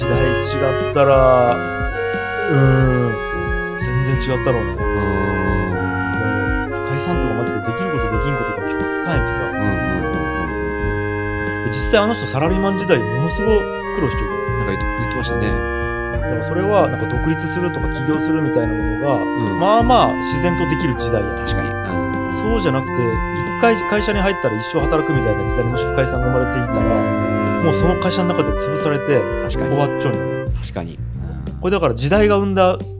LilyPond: <<
  \new Staff \with { instrumentName = "clarinet" } { \time 4/4 \tempo 4 = 63 cis''8 dis''8 f''4 fis''4 gis''4 | ais''4 gis''4 fis''4 f''4~ | f''4 g''2 gis''4~ | gis''4 ais''2 gis''4~ |
gis''4 g''2~ g''8 gis''8 | ais''4 a''4 g''2 | a''2 g''4 f''4 | e''4 d''2 c''4 | }
  \new Staff \with { instrumentName = "trumpet" } { \time 4/4 gis'4 cis''2.~ | cis''4 c''4 ais'4 gis'4 | cis''8 c''8 ais'4 dis''8 cis''8 c''4~ | c''4 dis''4. cis''8 c''4 |
d''4 ais'2.~ | ais'4 c''4 d''4 c''4~ | c''2.~ c''8 d''8 | c''2 b'4 g'4 | }
  \new Staff \with { instrumentName = "clarinet" } { \time 4/4 f'8 fis'8 gis'4 ais'4 gis'4 | fis'8 f'8 dis'4 cis'8 dis'8 f'4 | ais'8 gis'8 g'8 f'8 dis'2~ | dis'4 g'8 gis'8 ais'8 g'4 dis'8 |
f'4 dis'2. | f'2. e'4 | f'2 g'4 f'8 d'8 | e'8 f'8 g'8 d'8 g'8 f'8 e'4 | }
  \new Staff \with { instrumentName = "tuba" } { \time 4/4 cis4 cis'8 c'8 ais8 gis8 fis8 f8 | fis4 gis4 ais8 c'8 cis'8 c'8 | ais4 dis'8 cis'8 c'8 ais8 gis4~ | gis4 dis8 f8 g4 gis4 |
ais4 dis2 dis'4 | d'4 c'4 ais4 c'4 | f4 f'4 e'4 a8 b8 | c'4 g2 c4 | }
>>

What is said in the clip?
時代違ったらうん全然違ったろうね。うん。と思う深井さんとかマジでできることできんことが極端やきさ。うんうんうんうんうんうんで実際あの人サラリーマン時代ものすごい苦労しちゃうけね。なんか言ってましたね、だからそれはなんか独立するとか起業するみたいなものが、うん、まあまあ自然とできる時代や。ん確かに、うんうん、そうじゃなくて一回会社に入ったら一生働くみたいな時代にもし深井さんが生まれていたらもうその会社の中で潰されて終わっちゃうよね。確かに。これだから時代が生んだ